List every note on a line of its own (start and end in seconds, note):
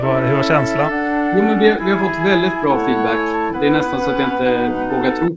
0.00 0.88 C#4
0.00 0.89 E4
0.00 1.77 A4
0.00 0.90 E5
0.88 1.76 D4
0.88 1.33 D4
0.88 1.76 F#5
1.34 1.76 C#4
1.76 3.96 E4
1.76 2.68 E4
1.76 2.66 G#4
1.76 2.65 G#5
2.67 3.52 A3
2.67 3.52 C#5
2.67 3.11 F#5
3.12 3.32 G#5
3.32 3.52 A5
3.52 4.40 B3
3.52 4.85 B4
3.52 5.28 F#5
3.96 4.40 C#4
4.42 5.28 B2
4.42 5.28 D#4
4.88 5.28 A4